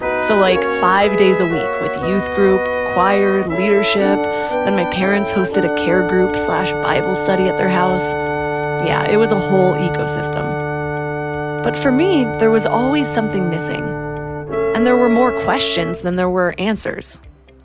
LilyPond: <<
  \new Staff \with { instrumentName = "trumpet" } { \time 4/4 \tempo 4 = 120 b'4 cis''4 e''2 | dis''2. e''4 | fis''4 g''2 fis''4~ | fis''1~ |
fis''1~ | fis''1~ | fis''1~ | fis''4 e''2. | }
  \new Staff \with { instrumentName = "horn" } { \time 4/4 fis'2 b'4 cis''4 | b'2. a'4~ | a'4 b'4 a'2~ | a'1~ |
a'1~ | a'1~ | a'1~ | a'1 | }
  \new Staff \with { instrumentName = "trombone" } { \time 4/4 dis'4 cis'4 gis'4 fis'4~ | fis'2. e'4 | d'2 e'4 d'4~ | d'1~ |
d'1~ | d'1~ | d'1~ | d'4 cis'2. | }
  \new Staff \with { instrumentName = "tuba" } { \time 4/4 b4 ais4 gis4 ais4 | b2. cis'4 | d'4 b4 cis'4 d'4~ | d'4 d2.~ |
d1~ | d1~ | d1~ | d4 a2. | }
>>